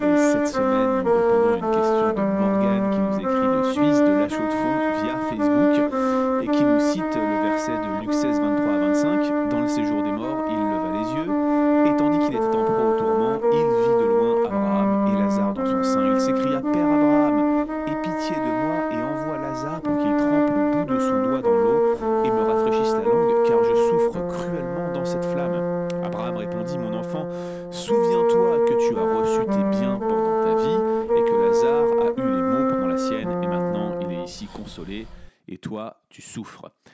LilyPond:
\new Staff \with { instrumentName = "bassoon" } { \time 4/4 \tempo 4 = 56 d'8 c'8 ais8 a8 g4 c'8 d'8 | dis'4 d'8 c'8 d'8 dis'4 d'8~ | d'4. dis'4 d'4 a8~ | a8 ais4 g4 c'4 d'8~ |
d'8 dis'2 d'4 c'8 | ais8 a4 ais4 f4.~ | f2 ais4 a8 g8 | a4 ais4 c'4 f4 | }